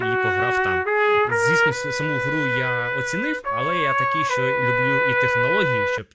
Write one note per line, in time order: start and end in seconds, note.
0.00 0.86 F#4
0.86 1.29 G#4
1.30 1.71 A#4
1.71 3.42 B4
3.44 4.29 C#5
4.29 5.98 B4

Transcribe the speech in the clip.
і пограв там. Звісно, саму гру я оцінив, але я такий, що люблю і технології, щоб